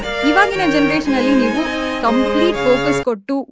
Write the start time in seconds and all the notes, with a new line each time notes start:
0.00 A#3 A#4 D5 F5
0.51 D#3 C#5 G5
1.03 G#3 D#4 C5 G#5
1.54 C4 D#5
2.03 G#3 G#4 C5 D#5
2.51 C#3 C#5 F5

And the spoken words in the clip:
ಇವಾಗಿನ ಜನರೇಷನ್ ಅಲ್ಲಿ ನೀವು ಕಂಪ್ಲೀಟ್ ಫೋಕಸ್ ಕೊಟ್ಟು